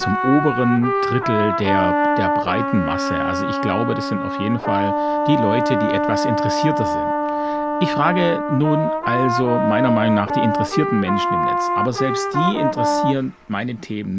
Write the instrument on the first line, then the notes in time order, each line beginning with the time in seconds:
trombone
0.00 F#4
0.82 G4
1.22 E4
1.64 D4
2.47 C#4
4.64 D4
8.62 D#4
9.03 F4
9.44 D#4
10.28 D4
10.70 G4
11.07 F4
11.95 G4
12.33 F4
12.55 D#4
12.75 D4